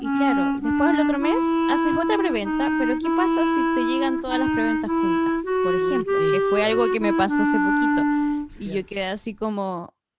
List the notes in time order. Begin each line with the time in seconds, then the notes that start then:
0.00 C#4
0.60 D4
1.18 E4
2.41 D#4
3.01 E4
4.27 D#4
4.85 E4
5.43 F#4
6.04 G4
6.66 F#4
6.98 E4
7.26 D4